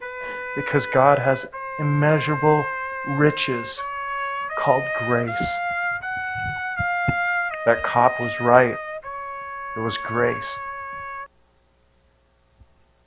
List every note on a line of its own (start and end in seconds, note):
0.00 1.50 B4
1.52 3.76 C5
3.76 4.49 C#5
4.49 5.24 D#5
5.26 6.01 F5
6.01 6.76 F#5
6.77 7.50 F5
7.50 9.00 D#5
9.03 11.26 C#5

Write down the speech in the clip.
because God has immeasurable riches called grace. That cop was right. It was grace.